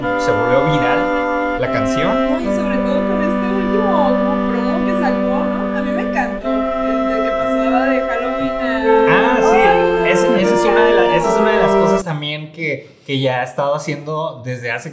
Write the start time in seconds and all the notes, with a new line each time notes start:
0.00 B3 D4 G4 F5
1.61 C4 E5
2.39 G3 B3 D5
6.42 C4 E5
8.82 A3 A4 C5
9.62 F3 F4
10.40 A#3 A#4 D5
11.21 A3 G4 E5
11.60 G3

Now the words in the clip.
se volvió viral la canción. No, y sobre todo con este último como promo que sacó, ¿no? A mí me encantó, el de que pasaba de Halloween a... Ah, sí, Ay, no, esa, es una de la- encantó. esa es una de las cosas también que, que ya ha estado haciendo desde hace